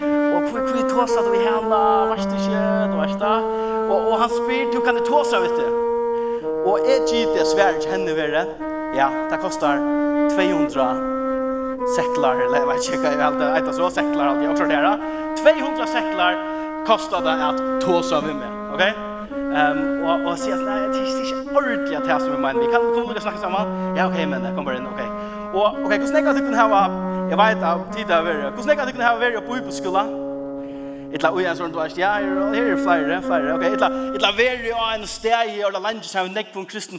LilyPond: \new Staff \with { instrumentName = "bassoon" } { \time 4/4 \tempo 4 = 56 d'8 c'8 ais8 a8 g4 a4 | ais2 dis2 | dis'4 d'4 c'4 b4 | c'4 d'4 dis'2 |
c'4 gis4 cis'4 c'4 | cis'8 c'8 ais8 gis8 fis4 gis4 | cis'4 fis4 gis4 cis4~ | cis2 cis'4 c'4 | }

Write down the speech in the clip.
Og kvi, kvi tåsa du i henda, varst ikke, du varst da. Og, og han spyr, du kan du tåsa, vet du. Og jeg gitt det svært ikke henne verre. Ja, det kostar 200 seklar, eller jeg vet ikke hva jeg helt er, så seklar alltid, også klart det her. 200 seklar kostar det at tåsa vi med. Ok? Um, og, og sier at nei, det er ikke ordentlig at det som vi mener. Vi kan komme og snakke sammen. Ja, ok, men kom bare inn, ok. Og ok, hvordan jeg at du kunne ha jeg vet av tid av verre, hvordan jeg at du kunne ha verre på hyposkola? Etla oi en sånn du ja, her er flere, flere. Ok, etla, etla verre og en steg i Orla Lange som nekk på en kristen